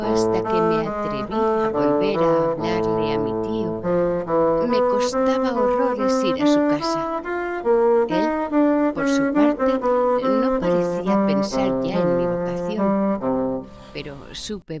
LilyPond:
\new Staff \with { instrumentName = "bassoon" } { \time 4/4 \tempo 4 = 141 a,4 a4 gis4 a4 | d4 e4 a,2~ | a,4 f4 e4 b4 | c'4 b4 c'4 d'4 |
e'4 f'4 ais4 dis'4 | d'4 cis'4 d'8 c'8 b4 | c'4 f4 g4 c4 | f2 g4 c4 | }